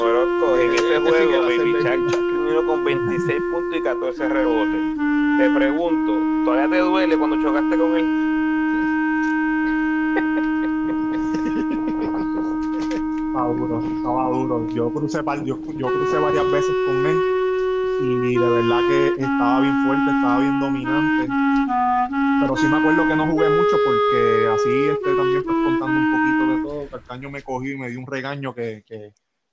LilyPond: \new Staff \with { instrumentName = "clarinet" } { \time 4/4 \tempo 4 = 72 f'1~ | f'4 dis'4 d'4 dis'4~ | dis'1~ | dis'1~ |
dis'2. fis'4~ | fis'2 f'4 cis'4~ | cis'4 dis'8 cis'8 b8 cis'8 dis'4 | gis'2 fis'8 e'8 dis'4 | }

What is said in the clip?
Orozco, en este sí que juego, ser Baby Shark. terminó con 26 puntos y 14 rebotes. Te pregunto, ¿todavía te duele cuando chocaste con él? Estaba duro, estaba duro. Yo crucé, yo, yo crucé varias veces con él y de verdad que estaba bien fuerte, estaba bien dominante. Pero sí me acuerdo que no jugué mucho porque así este, también pues contando un poquito de todo, Calcaño me cogió y me dio un regaño que, que